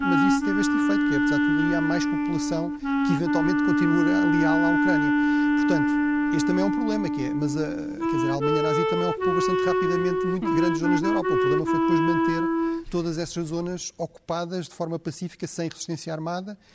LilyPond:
\new Staff \with { instrumentName = "clarinet" } { \time 4/4 \tempo 4 = 150 cis'4 d'2.~ | d'2. cis'4 | d'1~ | d'1~ |
d'1 | e'4 a'2 fis'4~ | fis'2 e'4 d'8 e'8 | fis'4 e'2. | }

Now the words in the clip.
Mas isso teve este efeito, que é, apesar de tudo, aí há mais população que eventualmente continua leal à Ucrânia. Portanto, este também é um problema, que é, mas a, quer dizer, a Alemanha nazi também ocupou bastante rapidamente muito grandes zonas da Europa. O problema foi depois manter todas essas zonas ocupadas de forma pacífica, sem resistência armada,